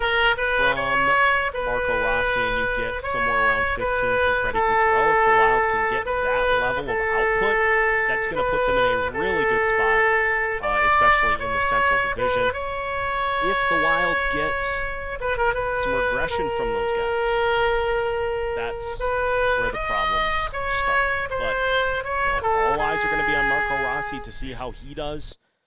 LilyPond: \new Staff \with { instrumentName = "oboe" } { \time 4/4 \tempo 4 = 79 ais'8 b'8 cis''4 b'2 | cis''4 b'4 a'2 | b'4 a'2 b'4 | a'2 d''4 cis''4 |
b'8 cis''2.~ cis''8 | b'16 ais'16 b'4 ais'2~ ais'8~ | ais'4 b'4 dis''4 cis''4 | c''4 cis''8 a'8 gis'2 | }